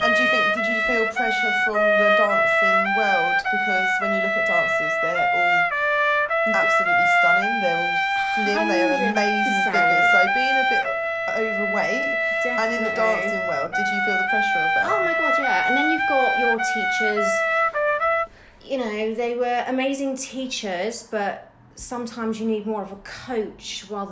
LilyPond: \new Staff \with { instrumentName = "trumpet" } { \time 4/4 \tempo 4 = 105 dis''4 e''4 fis''4 dis''4 | e''4 g''4 fis''4 e''4~ | e''4 f''4 d''4 e''4 | f''4 g''2 gis''4 |
g''4 f''4 g''4 e''4~ | e''1 | fis''4 g''4 e''4 fis''4 | g''4 fis''4 e''4 d''8 e''8 | }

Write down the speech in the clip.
And do you think, did you feel pressure from the dancing world? Because when you look at dancers, they're all absolutely stunning. They're all slim. They have amazing 100%. figures. So being a bit overweight and in the dancing world, did you feel the pressure of that? Oh my god, yeah. And then you've got your teachers, you know, they were amazing teachers, but sometimes you need more of a coach rather